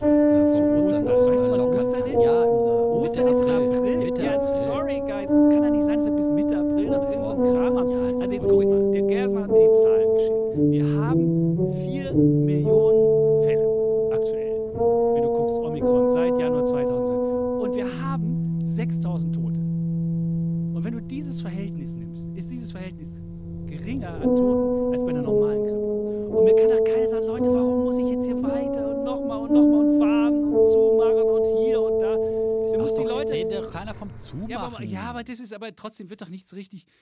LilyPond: \new Staff \with { instrumentName = "tuba" } { \time 4/4 \tempo 4 = 57 d'4 b4 ais4 b4 | cis'4 d'4. cis'8 b4 | g4 a4 d8 e8 fis8 d8 | a2 ais4 b4~ |
b4 e2.~ | e2. b4 | gis4 a4 b4 cis'4 | d'4 a2. | }